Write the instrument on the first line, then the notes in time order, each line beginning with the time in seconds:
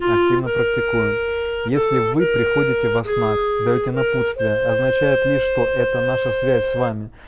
clarinet
0.00 F4
0.44 A#4
1.73 A4
2.17 A#4
3.04 G#4
3.92 A#4
4.36 C5